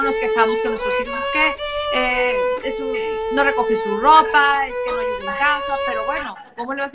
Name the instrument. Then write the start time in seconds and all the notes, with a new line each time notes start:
violin
0.00 A4
0.78 B4
1.05 C#5
1.57 D5
2.08 B4
2.62 A4
4.68 B4
5.20 C#5